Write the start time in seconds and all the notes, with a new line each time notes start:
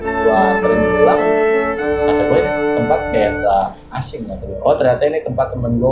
0.00 A3 C#4 A4 A5
0.34 G3
0.60 F#3 D4 D5
1.17 A3 E5
1.47 C#4
1.77 D3 D4 F#5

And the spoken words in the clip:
gua anterin pulang kata gue ini tempat kayak gak asing kata gue oh ternyata ini tempat temen gue